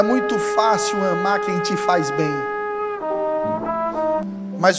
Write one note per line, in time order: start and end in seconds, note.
0.00 3.00 G#4
3.00 3.61 D#4
3.65 3.94 E4
3.94 4.23 D#4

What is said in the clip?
muito fácil amar quem te faz bem. Mas